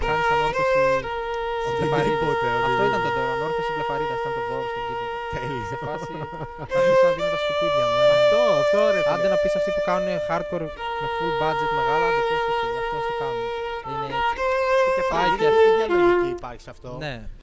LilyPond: \new Staff \with { instrumentName = "violin" } { \time 4/4 \tempo 4 = 117 ais'4 c''4 ais'2~ | ais'1~ | ais'1~ | ais'4 c''4 d''2~ |
d''1~ | d''4 ais'2.~ | ais'2. a'8 ais'8 | c''4. ais'8 a'4 f'4 | }